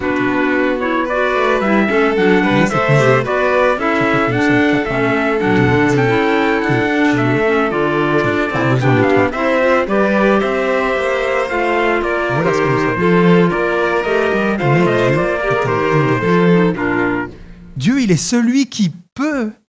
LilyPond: <<
  \new Staff \with { instrumentName = "trumpet" } { \time 4/4 \tempo 4 = 111 b'4. cis''8 d''4 e''4 | fis''4 e''4 d''4 e''4 | fis''4 e''4 fis''4 g''4~ | g''16 fis''4 e''4 d''4.~ d''16~ |
d''16 g''8 f''8 e''4 d''4 e''8.~ | e''4~ e''16 f''4 d''8. c''4~ | c''4 d''4 dis''4 f''8 dis''8 | d''4 c''2 ais'4 | }
  \new Staff \with { instrumentName = "violin" } { \time 4/4 fis'2 b'4. a'8~ | a'8 b'8 c''4 b'4 a'4~ | a'1~ | a'1~ |
a'16 g'4 c''4 b'4 c''8.~ | c''2~ c''16 ais'4.~ ais'16 | a'4 ais'2 c''4~ | c''8 ais'4. a'4 f'4 | }
  \new Staff \with { instrumentName = "clarinet" } { \time 4/4 d'4. e'8 fis'4 e'8 cis'8 | d'4 a'8 g'8 fis'4 e'4 | d'4 cis'4 d'4~ d'16 e'8.~ | e'8. d'4 cis'8 f'4. e'16~ |
e'16 d'4 e'8 f'8 g'4.~ g'16~ | g'4~ g'16 f'4.~ f'16 g'4 | f'2 g'4 f'4~ | f'8 g'16 gis'16 g'4 f'8 dis'8 d'4 | }
  \new Staff \with { instrumentName = "cello" } { \time 4/4 b2~ b8 a8 g8 a8 | fis8 g8 a4 b4 cis'4 | d'4 a4 fis8 d8 cis'4~ | cis'16 d'4 a4 d4 d'8 c'16~ |
c'16 b4 c'4 g4 c'8.~ | c'16 ais4 a4 ais8. dis4 | f4 ais4 a8 g8 a4 | ais4 dis4 f4 ais,4 | }
>>